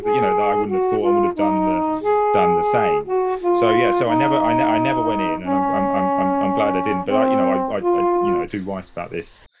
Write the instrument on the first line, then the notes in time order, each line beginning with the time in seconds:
saxophone
0.00 G#4
0.66 F#4
0.99 F4
1.33 D#4
2.01 G#4
3.04 F#4
3.38 F4
4.04 D#4
5.41 C#4
7.05 C4
7.79 F4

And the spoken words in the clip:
that you know that I wouldn't have thought and would have done the mm-hmm. done the same. So yeah, so I never I, ne- I never went in, and I'm I'm I'm I'm glad I didn't. But I you know I, I, I you know I do write about this